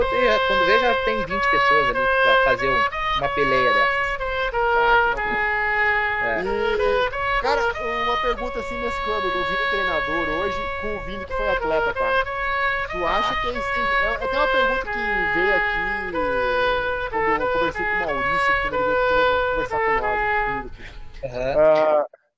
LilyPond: \new Staff \with { instrumentName = "oboe" } { \time 4/4 \tempo 4 = 93 c''2 cis''4 c''4 | cis''8 dis''8 cis''4. c''8 ais'4 | gis'2 ais'8 b'8 cis''8 ais'8 | dis''4 cis''2.~ |
cis''4. c''8 ais'8 c''8 cis''4 | dis''4 cis''4 c''4 gis'4~ | gis'4 b'4. a'8 b'8 gis'8 | cis''4 b'4. a'8 gis'4 | }